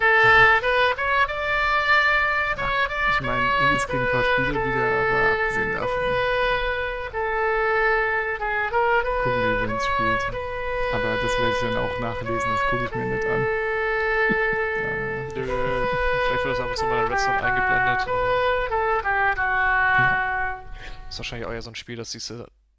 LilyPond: \new Staff \with { instrumentName = "oboe" } { \time 4/4 \tempo 4 = 93 a'4 b'8 cis''8 d''2 | cis''8 d''8 cis''4 b'4 a'4~ | a'4 b'2 a'4~ | a'4 gis'8 ais'8 b'4 cis''4 |
b'2. cis''4 | a'1 | b'2 a'8 g'8 fis'4 | b'4 a'8 g'8 fis'2 | }